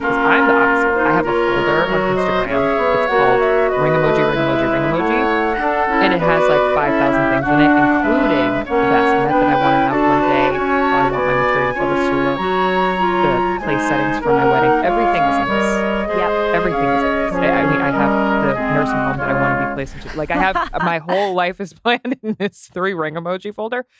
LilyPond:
<<
  \new Staff \with { instrumentName = "flute" } { \time 4/4 \tempo 4 = 97 ais'4. c''8 cis''4. dis''8 | e''4 fis''8 e''8 dis''4 e''4 | fis''2 d''4 e''4 | fis''4 e''4 fis''4 g''4 |
a''4 gis''8 a''8 gis''2 | ais''2 gis''4 fis''4 | f''4 dis''2 f''8 dis''8 | cis''4 dis''2 cis''4 | }
  \new Staff \with { instrumentName = "oboe" } { \time 4/4 f'2 ais'4. c''8 | cis''2 b'2 | cis''4 a'4 b'4 a'8 g'8 | fis'4 b'4 cis''4 b'4 |
a'8 b'8 cis''4 d''4 cis''4~ | cis''2 c''4 ais'4 | cis''2 c''4 cis''4 | gis'4 ais'4 gis'8 fis'8 f'4 | }
  \new Staff \with { instrumentName = "clarinet" } { \time 4/4 cis'4. dis'8 f'4 fis'4 | gis'4 fis'2 e'4~ | e'4 d'8 e'8 fis'4 e'4 | d'2 cis'4 d'8 e'8 |
fis'2. f'4 | fis'4 f'4 dis'4 cis'8 dis'8 | f'8 cis'8 ais'4 gis'2 | cis'2 c'4 gis4 | }
  \new Staff \with { instrumentName = "bassoon" } { \time 4/4 ais2~ ais8 gis8 fis4 | cis'8 b8 ais4 b8 a8 gis4 | a4 d'8 cis'8 b4 cis'4 | d'4 gis4 ais4 b8 cis'8 |
d'4 cis'4 b4 cis'4 | fis2 gis4 ais4 | gis4 g4 gis4 cis'4 | f4 g4 gis4 cis4 | }
>>